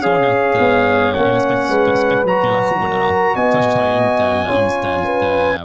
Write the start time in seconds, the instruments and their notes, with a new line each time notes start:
0.00 tuba C#4, trombone G#4, horn C#5, trumpet F5
0.58 tuba B3
1.13 tuba A#3, trombone C#4, trumpet F#5
1.67 tuba G#3, horn B4
2.24 tuba F#3, trombone F#4, trumpet A#5
2.80 horn A#4
3.35 tuba B3, horn D#5, trumpet G#5
4.46 tuba C#4, trombone F4, horn C#5
5.04 horn B4